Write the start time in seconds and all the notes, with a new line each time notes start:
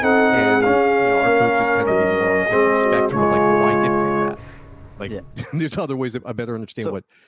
0.00 C4 D#4 A4 F#5
0.32 G#4
0.61 C#4 F5
1.23 A#3 A#4
1.86 F#3 D#5
2.51 G#3 C4 G#4
2.82 F#4
3.11 C#3 G#3 F4 C#5